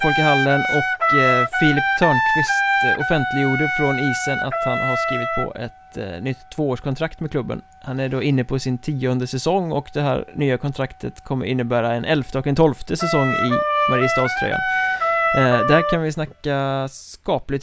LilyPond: \new Staff \with { instrumentName = "trumpet" } { \time 4/4 \tempo 4 = 120 g''4 fis''4 e''4 fis''8 g''8 | a''4 g''4 fis''2~ | fis''4 e''2 fis''4~ | fis''1~ |
fis''1~ | fis''1~ | fis''2 e''4 d''4 | e''8 fis''16 g''16 fis''4 e''4 d''4 | }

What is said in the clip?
folk i hallen och eh, Filip Törnqvist Eh, offentliggjorde från isen att han har skrivit på ett eh, nytt tvåårskontrakt med klubben Han är då inne på sin tionde säsong och det här nya kontraktet kommer innebära en elfte och en tolfte säsong i Mariestadströjan Eh, där kan vi snacka skaplig